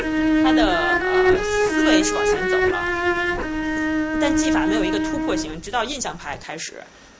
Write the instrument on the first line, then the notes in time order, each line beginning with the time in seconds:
cello
0.00 D#4
0.70 F4
1.00 F#4
1.35 G#4
1.68 D#4
2.01 G#4
2.36 F#4
2.70 F4
3.41 D#4